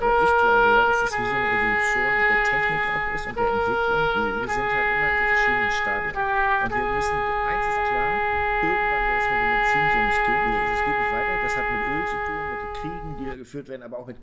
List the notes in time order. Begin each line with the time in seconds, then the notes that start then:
0.00 A#4
1.11 G#4
3.36 A#4
4.47 G#4
6.14 G4
6.70 G#4